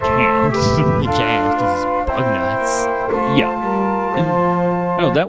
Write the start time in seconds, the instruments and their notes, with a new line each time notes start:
0.00 double bass A3, trombone A4, saxophone C5, flute E5
0.50 trombone G4, saxophone B4
1.03 double bass D4, trombone F4, saxophone A4, flute F5
1.56 saxophone B4
2.03 double bass C4, trombone E4, saxophone C5, flute G5
2.58 double bass A#3
3.11 double bass A3, trombone F4, flute A5
3.60 double bass G3, saxophone A#4
4.12 double bass F3, saxophone C5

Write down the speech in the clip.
can't. He can't because he's bug nuts. Yeah. And I know, that